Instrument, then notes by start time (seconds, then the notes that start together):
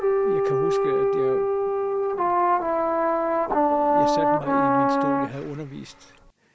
trombone
0.00 G4
2.17 F4
2.60 E4
3.53 D4
4.42 C#4